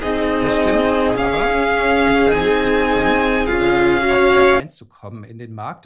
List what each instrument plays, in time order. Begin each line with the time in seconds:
0.00 cello C4, viola D#4, violin G#4 D#5
1.15 cello C#4, viola C#4, violin F5
2.31 cello C4, viola D#4, violin G#5
3.46 cello C#4, viola F4, violin F5
4.00 viola F#4
4.08 violin C#5